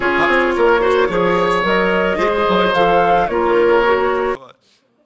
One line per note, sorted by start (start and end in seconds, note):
0.00 0.25 C#4
0.00 0.80 F4
0.00 0.53 G#4
0.00 1.61 C#5
0.27 0.55 C4
0.56 1.09 A#3
0.56 0.80 A#4
0.80 1.07 F#4
0.80 1.08 C5
1.08 1.63 F3
1.08 1.63 G#4
1.08 2.17 C#5
1.63 2.17 F#3
1.63 2.17 A#4
1.63 2.73 D#5
2.17 2.44 G#3
2.17 2.72 G#4
2.17 3.26 C5
2.49 2.74 F#3
2.73 3.28 F3
2.73 3.29 A4
2.73 3.27 F5
3.27 4.35 A#3
3.27 3.84 F4
3.27 4.35 A#4
3.27 4.35 C#5
3.84 4.35 F#4